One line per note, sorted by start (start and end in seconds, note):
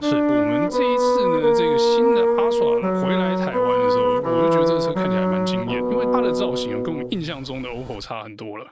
0.00 0.70 D4
0.70 1.41 B3
1.41 2.81 A#3
2.81 3.51 F#3
3.51 4.22 B3
4.23 4.93 E3
4.94 5.64 F#3
5.66 7.07 B2